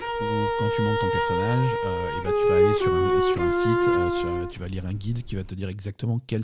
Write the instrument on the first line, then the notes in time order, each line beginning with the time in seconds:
violin
0.00 A#4
2.24 G#4
2.80 F#4
3.37 F4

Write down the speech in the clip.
où quand tu montes ton personnage, euh, et bah, tu vas aller sur un, sur un site, euh, sur- tu vas lire un guide qui va te dire exactement quel